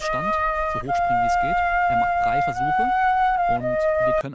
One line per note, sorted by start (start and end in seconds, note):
0.00 0.83 D#5
0.87 2.54 F5
2.54 3.37 F#5
3.37 3.58 F5
3.59 4.21 D#5